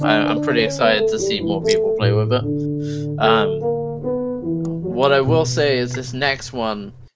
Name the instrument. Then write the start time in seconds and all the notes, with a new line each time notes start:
tuba
0.00 D4
0.59 C#4
0.79 B3
0.96 A3
1.18 G3
1.39 E3
1.63 A3
2.00 A2
2.40 D3
3.21 A3
3.61 A#3
4.03 B3
4.42 E3
4.82 F#3
5.25 B2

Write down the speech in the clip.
I, I'm pretty excited to see more people play with it. Um, what I will say is this next one